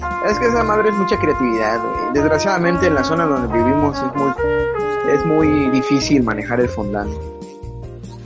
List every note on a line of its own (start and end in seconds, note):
0.02 2.16 F4
2.16 2.59 D#4
2.62 3.49 C#4
3.50 3.91 D#4
3.91 4.13 C#4
4.14 4.35 F4
4.37 4.74 A#4
4.74 6.04 G#4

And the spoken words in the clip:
Es que esa madre es mucha creatividad, güey. Desgraciadamente en la zona donde vivimos es muy, es muy difícil manejar el fondant.